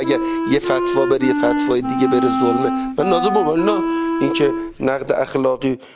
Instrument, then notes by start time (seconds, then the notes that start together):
clarinet
0.00 E4
0.60 F4
1.16 D4
1.79 C4
2.94 B3
3.54 E4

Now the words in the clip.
اگر یه فتوا بره یه فتوای دیگه بره ظلمه. من ناظر به نه اینکه نقد اخلاقی